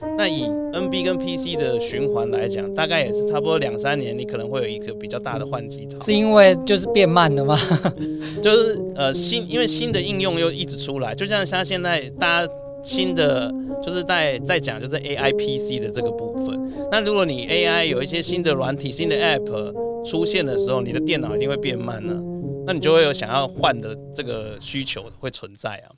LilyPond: \new Staff \with { instrumentName = "tuba" } { \time 4/4 \tempo 4 = 79 dis'8 d'8 c'4 ais8 gis8 g4 | gis2. cis4 | cis'8 c'8 ais8 gis8 fis8 dis8 gis8 fis8 | f8 dis8 cis2. |
cis'4 c'4 cis'4 cis4 | gis4 ais8 c'8 cis'4 gis8 fis8 | f8 cis8 gis4 ais8 gis8 g8 dis8 | gis8 fis8 f8 cis8 fis4 cis4 | }